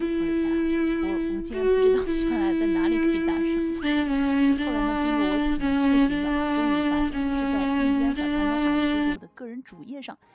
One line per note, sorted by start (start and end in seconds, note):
0.00 1.50 E4
1.53 2.04 F#4
2.06 3.82 E4
3.82 4.06 D4
4.06 4.57 C#4
4.57 5.59 D4
5.59 6.09 C#4
6.09 7.11 D4
7.13 8.14 C#4
8.16 9.16 D4